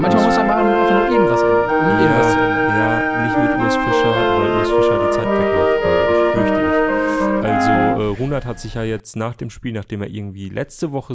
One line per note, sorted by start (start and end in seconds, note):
0.00 0.55 F3
0.00 0.53 C4
0.00 0.55 A4
0.00 1.11 F5
0.53 1.09 A3
0.53 1.63 F4
0.53 1.12 C5
1.09 1.64 A#3
1.09 3.58 A#4
1.09 1.67 D5
1.63 2.76 D#3
1.63 4.11 D#4
1.63 4.14 G5
2.76 3.31 D#4
3.31 3.58 D4
3.58 3.86 C4
3.58 4.68 C5
3.88 4.15 A#3
4.13 4.70 A3
4.13 5.24 F4
4.13 4.39 F5
4.39 4.67 D#5
4.68 4.95 A#3
4.68 7.42 A#4
4.68 5.23 D5
4.95 5.22 G#3
5.22 5.50 G3
5.22 5.78 G4
5.22 5.78 D#5
5.54 5.81 D#3
5.78 6.07 F3
5.78 6.05 G#4
5.78 6.35 D5
6.05 6.34 A#3
6.05 6.32 F4
6.33 6.60 G3
6.33 7.44 D#4
6.33 6.88 D#5
6.60 6.87 D#3
6.88 7.16 G#3
6.88 7.43 C5
7.19 7.45 G3
7.42 7.71 G#3
7.42 8.00 C4
7.42 7.97 G#4
7.42 8.00 F5
7.71 7.99 F3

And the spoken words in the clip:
manchmal Urs, muss man einfach nur irgendwas ändern, um ja, irgendwas zu ändern. Ja, nicht mit Urs Fischer, weil Urs Fischer die Zeit wegläuft, glaube ich, fürchte ich. Also, äh, Runert hat sich ja jetzt nach dem Spiel, nachdem er irgendwie letzte Woche